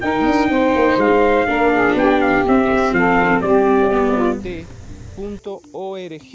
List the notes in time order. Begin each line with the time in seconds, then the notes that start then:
0.00 D#4 A#4 G5
0.25 D4
0.49 C4 C5
0.75 A#3
0.97 G#3 F5
1.46 A#3 D4 A#4
1.72 G#4
1.94 B3 G4 G5
2.21 F5
2.47 C4 E5
2.91 F3 A4 F5
3.41 G3 G4 D5
3.91 B3
4.14 F4